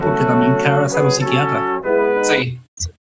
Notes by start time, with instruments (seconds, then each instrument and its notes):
0.00 tuba F#3, trombone A3, horn C#4, trumpet F#4
0.91 trombone B3, trumpet G#4
1.20 trombone C#4, horn F#4, trumpet A4
1.82 tuba G#3, trombone B3, horn E4, trumpet B4
2.13 horn D#4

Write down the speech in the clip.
porque también Caras era un psiquiatra. Sí,